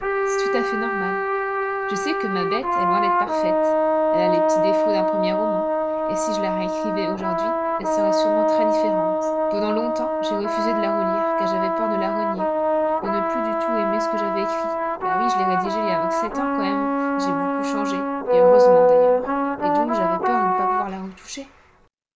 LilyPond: \new Staff \with { instrumentName = "trombone" } { \time 4/4 \tempo 4 = 92 g'1 | f'4 dis'2.~ | dis'2. e'4 | dis'1 |
e'2. dis'4 | e'2. fis'4 | e'4 cis'2. | b4. cis'8 d'8 e'8 fis'4 | }